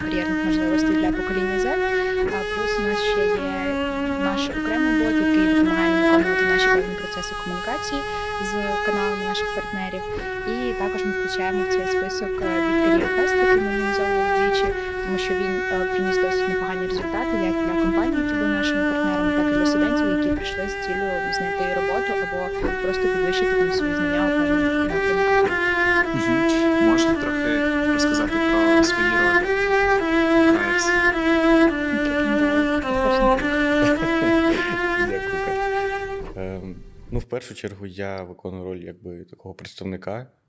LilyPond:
\new Staff \with { instrumentName = "cello" } { \time 4/4 \tempo 4 = 53 dis'4 fis'4 gis'4 cis'4 | dis'4 e'8 fis'8 gis'2~ | gis'4 fis'2 e'8 fis'8 | g'4 fis'2 e'4 |
d'2 g'2 | fis'4 d'4 g'8 f'8 e'4 | d'4 e'8 f'8 g'8 e'8 f'8 e'8 | d'4 c'8 d'8 e'8 f'8 g'4 | }